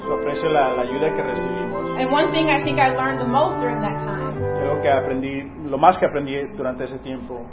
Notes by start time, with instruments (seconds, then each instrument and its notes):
0.00 tuba A3, trombone C4, horn E4, trumpet C5
0.41 horn F#4
0.85 tuba G3, trombone D4, horn G4, trumpet B4
1.32 tuba F3
1.70 tuba E3, trombone C4, trumpet C5
2.16 tuba D3, trombone D4
2.59 tuba C3, trombone E4, trumpet B4
3.05 trumpet A4
3.48 tuba D3, trombone D4
3.92 horn F#4
4.14 trombone C4
4.34 tuba G2, trombone B3, horn D4, trumpet G4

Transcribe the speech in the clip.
So, aprecio la, la ayuda que recibimos And one thing I think I learned the most during that time y algo que aprendí, lo más que aprendí durante ese tiempo,